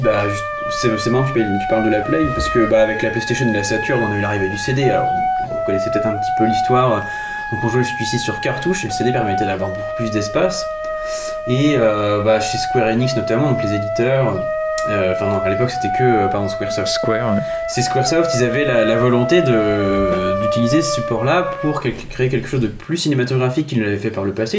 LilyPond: \new Staff \with { instrumentName = "flute" } { \time 4/4 \tempo 4 = 88 d''2 fis''4 dis''4 | gis''2. fis''4 | e''4 fis''4 gis''2~ | gis''4 fis''4 dis''2~ |
dis''2 fis''4 e''4~ | e''4 dis''4 e''4 fis''4 | e''2 fis''8 e''8 dis''4 | e''4 d''2 cis''4 | }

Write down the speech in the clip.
Bah, c'est marrant que tu parles- tu parles de la Play parce que bah, avec la PlayStation et la Saturn, on a eu l'arrivée du CD. Alors, vous connaissez peut-être un petit peu l'histoire. Donc on jouait celui-ci sur cartouche et le CD permettait d'avoir beaucoup plus d'espace. Et euh, bah, chez Square Enix notamment, donc les éditeurs. Euh, Enfin non, à l'époque c'était que euh, pardon Squaresoft. Square, ouais. C'est Squaresoft, ils avaient la, la volonté de- d'utiliser ce support-là pour quel- créer quelque chose de plus cinématographique qu'ils ne l'avaient fait par le passé.